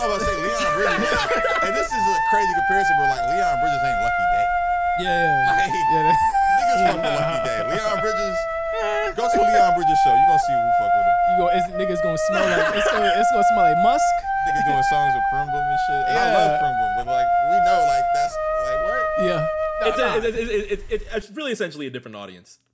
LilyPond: \new Staff \with { instrumentName = "flute" } { \time 4/4 \tempo 4 = 95 d''2 e''4 a''4 | g''4 f''2. | g''4 a''4 g''8 f''8 e''4~ | e''2~ e''8 f''4 g''8~ |
g''8 f''2 dis''4.~ | dis''8 f''2 g''4.~ | g''8 fis''2~ fis''8 f''4~ | f''4 dis''2. | }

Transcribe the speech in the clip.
I'm about to say. Leon Bridges, like, and this is a crazy comparison, but like Leon Bridges ain't Lucky Daye. yeah, yeah, Like- yeah. that- Niggas fuck with Lucky Daye. Leon Bridges. Go to a Leon Bridges show. You gonna see who fuck with him. you go, is niggas gonna smell like it's gonna, it's gonna smell like musk? Niggas doing songs with Khruangbin and shit. And Yeah. I love Khruangbin, but like we know, like that's like what? Yeah, It's, Nah. a, it's, it's, it's, it's, it's really essentially a different audience.